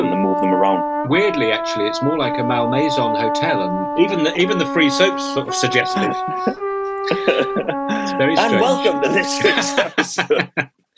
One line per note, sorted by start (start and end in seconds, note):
0.00 1.09 D4
1.11 2.20 E4
2.20 4.38 D4
4.39 5.47 C#4
5.47 6.56 F#4
6.57 7.65 G4
7.65 9.83 C#4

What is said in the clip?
and they move them around Weirdly, actually, it's more like a Malmaison hotel, and even the even the free soaps sort of suggestive. It's very and welcome to this week's episode